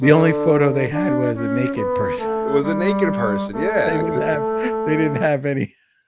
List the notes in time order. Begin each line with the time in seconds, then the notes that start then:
0.00 D3
0.91 D4
1.34 C#4
1.75 B3
2.17 A3
2.62 G3
3.53 A3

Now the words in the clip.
the only photo they had was a naked person it was a naked person. Yeah, they didn't have they didn't have any